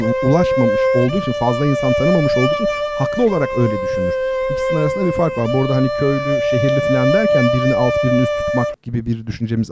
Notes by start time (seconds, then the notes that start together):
0.00 C5
1.08 D5
3.28 C5
5.44 D5